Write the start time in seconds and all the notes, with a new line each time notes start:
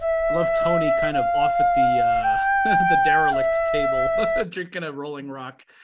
0.00 E5
1.11 F5
2.22 G5
3.32 E5